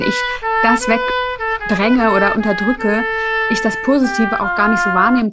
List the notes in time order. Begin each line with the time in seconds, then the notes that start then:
0.00 B4
0.42 A4
0.80 B4
1.38 A4
1.59 G#4
1.81 B4
1.98 A4
2.38 G#4
2.78 A4
4.02 G4
4.41 F4